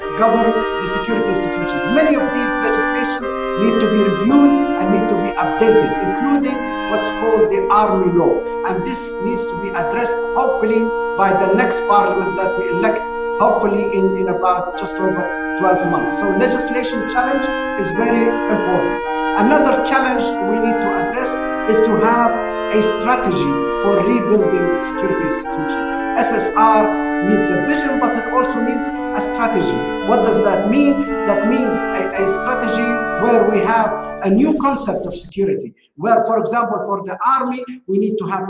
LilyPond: <<
  \new Staff \with { instrumentName = "flute" } { \time 4/4 \tempo 4 = 56 dis''4 f''4 g''4 dis''4 | f''4 g''4 gis''4 f''4~ | f''1~ | f''4.~ f''16 g''2 gis''16~ |
gis''4.~ gis''16 g''4 f''4 dis''16~ | dis''4.~ dis''16 d''4 c''4 g''16~ | g''8. fis''2.~ fis''16 | e''2 d''2 | }
  \new Staff \with { instrumentName = "oboe" } { \time 4/4 ais'4. c''8 d''4 c''4~ | c''8 ais'4. c''4 ais'4~ | ais'1~ | ais'2.~ ais'8. c''16~ |
c''8. ais'2~ ais'8 gis'8 g'16~ | g'8. c''4 ais'4 g'8 a'8 ais'16~ | ais'16 a'2~ a'8. b'4~ | b'4 a'8 g'8 fis'2 | }
  \new Staff \with { instrumentName = "clarinet" } { \time 4/4 g'4 f'4 d'4 g'4 | f'4 dis'8 d'8 dis'4 d'4~ | d'1~ | d'4.~ d'16 dis'2~ dis'16~ |
dis'8. f'4 dis'4 d'4 dis'16~ | dis'8. f'2 dis'4 e'16~ | e'8. d'2.~ d'16~ | d'4 cis'4 a2 | }
  \new Staff \with { instrumentName = "bassoon" } { \time 4/4 dis'4 d'4 b4 c'4 | d'4 dis'4 gis4 ais4~ | ais1~ | ais4.~ ais16 dis'4 d'4 c'16~ |
c'8. d'4 dis'4 ais4 c'16~ | c'16 ais8 a4 ais4 c'4 cis'16~ | cis'8. d'4.~ d'16 cis'8 b8 a8 | g4 a4 d2 | }
>>